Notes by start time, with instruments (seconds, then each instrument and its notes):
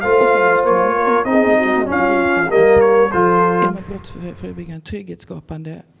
0.00 tuba A3, trombone F4, horn C5, trumpet F5
0.63 tuba A#3, trumpet C#5
0.95 horn A#4
1.24 tuba C4, trombone D#4, horn G#4, trumpet D#5
1.57 horn F#4
1.85 trombone C#4, tuba C#4, horn F4, trumpet F5
2.48 tuba G3, trombone A#3, horn A#4, trumpet D#5
2.80 trumpet C#5
3.11 tuba F3, trombone F4, horn A4, trumpet C5